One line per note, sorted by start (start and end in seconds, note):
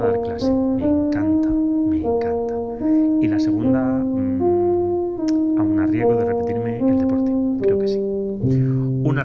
0.00 0.40 A#3
0.40 0.80 C4
0.81 1.18 D4
1.18 1.98 D#4
2.03 2.80 A#3
2.80 3.60 D#4
3.63 4.39 C4
4.39 5.17 F4
5.17 5.97 D#4
5.99 6.79 A#3
6.79 7.59 C4
7.60 8.40 G3
8.42 9.21 C3